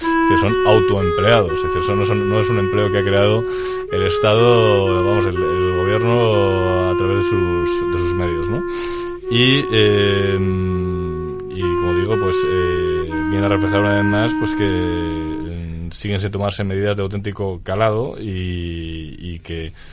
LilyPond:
\new Staff \with { instrumentName = "clarinet" } { \time 4/4 \tempo 4 = 124 e'4 fis'4 gis'4 fis'4~ | fis'1 | gis'4 fis'4 f'4 fis'4~ | fis'4 f'2.~ |
f'2. fis'4~ | fis'1 | f'4 fis'2 dis'4~ | dis'1 | }